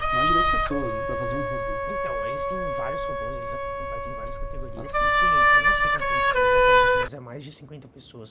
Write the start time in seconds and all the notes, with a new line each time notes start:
0.00 D#5
0.70 C#5
4.93 D5
6.00 C#5
6.34 B4